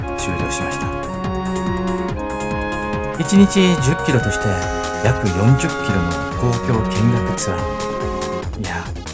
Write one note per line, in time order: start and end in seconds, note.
0.00 1.06 C#4
0.00 1.05 F4
0.00 2.13 C#5
0.00 1.07 G#5
1.07 2.12 F#3
1.07 1.59 F#4
1.07 2.13 A#5
1.59 2.12 F4
2.12 3.19 G#3
2.12 3.17 D#4
2.12 3.17 C5
2.12 3.16 G#5
3.16 4.24 A#3
3.16 4.24 A#4
3.16 4.20 C#5
3.16 5.26 F#5
4.20 5.29 C4
4.20 6.34 G#4
4.20 5.25 D#5
5.26 6.35 C#4
5.26 7.38 C#5
5.26 6.32 F5
6.34 7.38 F#3
6.34 7.40 A#4
6.34 8.44 D#5
7.38 8.43 G#3
7.38 7.92 G#4
7.38 8.44 C5
7.92 8.44 F#4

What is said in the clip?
終了しました。1日10キロとして 約40キロの公共見学ツアー。いや